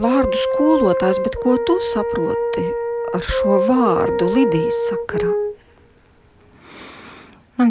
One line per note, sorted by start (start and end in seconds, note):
0.00 1.35 C5
1.35 3.28 A#4
3.29 3.74 C5
3.74 5.10 A#4
5.10 5.55 G#4